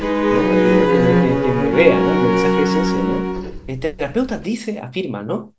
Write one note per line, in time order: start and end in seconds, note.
0.00 0.43 G#3
0.00 0.87 D#4
0.00 1.71 G#4
0.00 1.71 B4
0.43 0.85 F#3
0.85 1.27 F3
0.85 3.44 C#4
1.27 1.70 C#3
1.71 3.42 F#3
1.71 3.42 F#4
1.71 3.42 A#4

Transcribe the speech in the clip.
¿no? Aquí, ¿no? Que me, que, que me vea, ¿no? El mensaje es ese, ¿no? El terapeuta dice, afirma, ¿no?